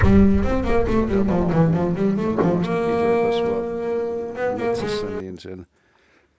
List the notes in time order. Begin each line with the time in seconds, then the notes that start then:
0.01 G3
0.43 C4
0.64 A#3
0.87 A3
1.08 G3
1.29 F3
1.52 E3
1.73 F3
1.95 G3
2.16 A3
2.42 F3
2.63 A#3
4.35 B3
4.57 A#3
4.80 G#3